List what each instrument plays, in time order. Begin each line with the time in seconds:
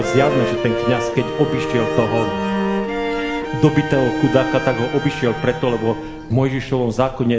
0.00 cello A3, viola F4, violin C5 F5
0.28 violin D#5
0.55 cello A#3, violin A#4 D5
1.15 cello D#3, viola G4, violin D#5
2.30 cello G3
2.84 cello A#3, viola D4, violin F5
3.43 viola D#4, cello D#4, violin G5
4.57 cello D#3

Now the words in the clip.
zjavné, že ten kňaz, keď obišiel toho dobitého chudáka, tak ho obišiel preto, lebo v Mojžišovom zákone